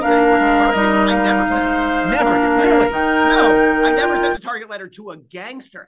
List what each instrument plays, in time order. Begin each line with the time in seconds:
0.00 bassoon A#3, clarinet D4, oboe A#4, flute F5
0.39 bassoon G#3
0.72 bassoon G3, clarinet D#4, flute D#5
1.10 flute F5
1.49 bassoon G#3, oboe C5
2.17 bassoon A#3, clarinet D4, oboe A#4
2.89 bassoon D#3, clarinet D#4, flute G5
3.99 clarinet F4